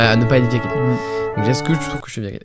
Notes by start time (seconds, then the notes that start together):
0.00 A2 C#4 A4 E5
0.67 A3
1.32 D3 D4 F#5
1.70 C#4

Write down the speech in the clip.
Euh, à ne pas être viril. Mm. Donc, j'ai dit, est-ce que tu trouves que je suis viril?